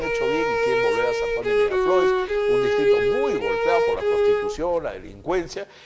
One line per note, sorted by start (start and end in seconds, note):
0.00 1.42 A#4
1.44 1.71 G#4
1.71 2.27 F#4
2.28 3.40 G#4
3.40 3.97 A#4
3.99 4.56 G#4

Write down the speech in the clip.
hecho bien y quieren volver a San Juan de Miraflores, un distrito muy golpeado por la prostitución, la delincuencia,